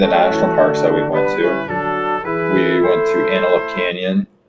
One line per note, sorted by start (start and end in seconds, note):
0.00 0.30 F#3
0.00 1.11 A3
0.00 0.54 C#4
0.00 1.13 F#4
0.30 0.56 E3
0.56 1.10 D3
0.56 1.40 D4
1.10 1.66 G3
1.10 1.39 B3
1.10 1.68 B4
1.40 1.66 C#4
1.40 1.68 E4
1.66 2.24 F#3
1.66 2.22 D4
1.66 2.22 F#4
1.66 2.24 A4
2.22 2.80 E3
2.22 3.91 E4
2.22 2.78 G#4
2.22 2.80 B4
2.80 3.91 A3
2.80 3.91 A4
2.80 3.91 C5